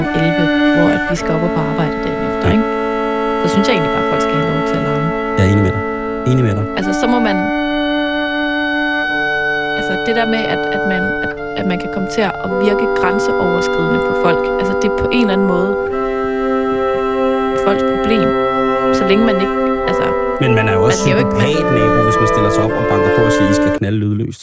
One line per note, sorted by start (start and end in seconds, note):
0.00 1.16 D4
0.00 12.46 A4
0.00 1.13 F#5
1.16 6.81 A3
1.16 6.83 C#4
1.16 6.80 E5
6.80 9.07 D4
6.80 15.89 D4
6.80 11.33 F#5
9.08 12.47 D3
11.36 15.89 F5
12.46 15.87 B3
12.46 20.38 G4
15.88 18.14 C4
15.88 21.52 C4
15.88 21.52 E5
18.14 19.25 C3
19.25 19.81 C4
19.82 20.39 B3
20.40 20.96 A3
20.40 23.78 A4
20.96 21.52 G3
21.52 22.08 F3
21.52 22.08 D4
21.52 22.65 D5
22.12 22.66 E3
22.12 22.68 E4
22.66 23.78 D3
22.66 23.23 F4
22.66 23.78 C5
23.23 23.78 D4